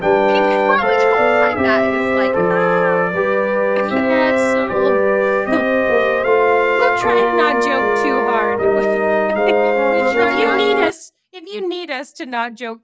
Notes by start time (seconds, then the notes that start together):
0.00 G3 D4 B4 G5
0.78 A3 A4 C5 F5
1.15 B3 D5
1.55 C4 G4 E5
1.96 C5
2.33 F3 A4 D5
3.11 G3 G4 B4
3.90 C4 C5 E5
4.68 G3 B4 D5
5.46 C4 C5 D#5
5.89 A#3
6.24 A3 F4 F5
6.99 A#3 A#4 D5
7.79 G#3
8.58 G3 D#4 D#5
9.34 G#3 C5 F5
9.75 C#4
9.95 C4
10.12 A#3 C#4 A#4
10.55 G#4